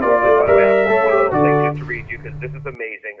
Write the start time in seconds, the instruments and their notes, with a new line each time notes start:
0.00 tuba A#3, trombone F4, trumpet D5, horn D5
0.24 tuba A3
0.46 tuba G3, trombone A#4, trumpet E5
0.87 tuba A3, trombone A4, horn C#5
1.09 trombone G4
1.30 tuba D3, trombone F#4, horn A4, trumpet D5